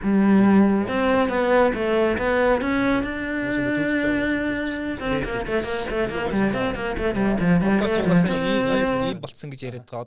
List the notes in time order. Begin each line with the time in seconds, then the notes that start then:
0.03 G3
0.88 C4
1.28 B3
1.74 A3
2.18 B3
2.61 C#4
3.03 D4
4.99 C4
5.24 A#3
5.46 A3
5.63 A#3
5.90 A3
6.09 A#3
6.31 G3
6.53 C4
6.74 A#3
6.97 A3
7.15 G3
7.40 F3
7.61 G3
7.82 A3
8.05 F3
8.27 C4